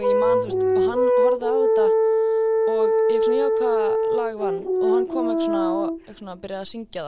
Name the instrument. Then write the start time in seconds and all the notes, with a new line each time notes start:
horn
0.00 B4
0.48 F#4
0.93 B4
1.41 A4
4.37 G4
4.65 F#4
5.07 E4